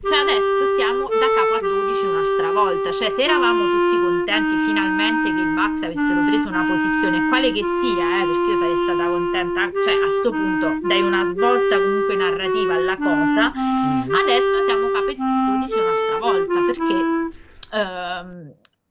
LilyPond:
\new Staff \with { instrumentName = "clarinet" } { \time 4/4 \tempo 4 = 111 g'2 a'4 g'4~ | g'2 f'2 | dis'2. d'4 | dis'2 f'2~ |
f'2 g'4 dis'4 | f'4 g'2 fis'4 | d'4 c'4 g'2 | c'4 a'4 g'8 f'8 e'4 | }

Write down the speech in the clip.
Cioè, adesso siamo da capo a 12 un'altra volta. Cioè, se eravamo tutti contenti finalmente che i Bucks avessero preso una posizione, quale che sia, eh, perché io sarei stata contenta, anche- cioè, a sto punto dai una svolta comunque narrativa alla cosa. Mm. Adesso siamo capo a 12 un'altra volta perché ehm,